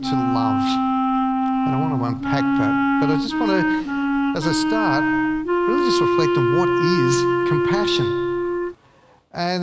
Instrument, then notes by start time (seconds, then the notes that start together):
clarinet
0.00 C4
2.20 C#4
3.27 D#4
3.83 C#4
4.37 D#4
5.44 F4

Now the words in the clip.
to love. And I want to unpack that. But I just want to, as I start, really just reflect on what is compassion. And